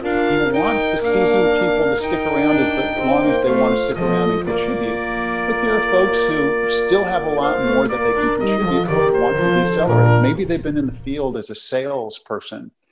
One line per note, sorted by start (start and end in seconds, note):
0.00 0.52 D4
0.00 0.49 F4
0.00 2.96 A#4
0.00 0.53 F5
0.52 1.00 D#4
0.52 1.02 D#4
0.52 1.02 G5
1.00 1.99 A#3
1.00 2.01 D4
1.00 2.01 F5
1.99 2.47 D#4
1.99 3.46 D#4
1.99 3.45 G5
2.47 2.96 D4
2.96 3.22 C4
2.96 3.95 C5
3.22 3.47 A#3
3.45 3.96 A3
3.45 8.38 F4
3.45 3.95 F5
3.95 4.46 F3
3.95 4.45 A4
3.95 4.44 D#5
4.45 7.65 A#3
4.45 7.39 A#4
4.45 7.41 D5
7.39 7.88 C5
7.39 7.89 F5
7.65 7.90 A3
7.89 8.14 A#3
7.89 8.62 A#4
7.89 8.38 D5
8.15 8.39 D4
8.38 8.62 G3
8.38 8.63 D#4
8.38 8.86 D#5
8.62 8.87 F3
8.62 8.87 F4
8.62 8.87 A4
8.86 9.37 D#3
8.86 9.37 G4
8.86 9.61 A#4
8.86 9.11 D5
9.13 9.86 C5
9.37 9.86 F3
9.37 9.74 F4
9.61 9.85 A4
9.75 9.87 D#4
9.85 10.35 A#2
9.85 10.36 D4
9.85 10.34 F4
9.85 10.36 A#4